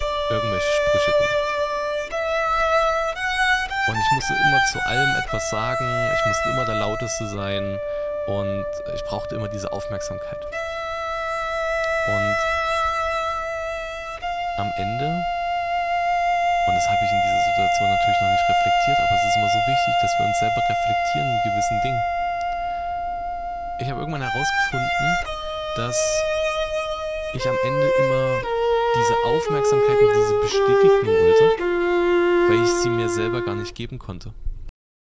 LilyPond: \new Staff \with { instrumentName = "violin" } { \time 4/4 \tempo 4 = 57 d''2 e''4 fis''8 g''16 a''16 | g''8 fis''8 e''2 d''4~ | d''2 e''2~ | e''4. f''2~ f''8~ |
f''1~ | f''2. g''8 f''8 | dis''2 c''4 ais'4 | gis'4 g'8 a'8 f'2 | }